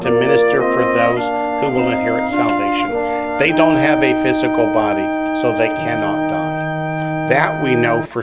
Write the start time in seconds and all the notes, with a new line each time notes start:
0.00 A#3 F4 D5
0.60 C4 D#5
1.14 D4 A#4 F5
1.74 C4 D#4
2.28 D4 F4
2.88 A#3 D4
3.45 D#4 G5
5.77 D#3